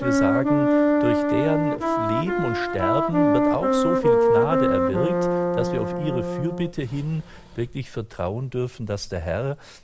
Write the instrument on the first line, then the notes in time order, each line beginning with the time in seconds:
bassoon
0.00 C#4
0.43 D4
1.79 E4
2.25 F4
2.78 E4
3.11 D4
3.60 C4
4.02 A#3
4.47 C4
4.92 F3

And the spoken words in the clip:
wir sagen, durch deren Leben und Sterben wird auch so viel Gnade erwirkt, dass wir auf ihre Fürbitte hin wirklich vertrauen dürfen, dass der Herr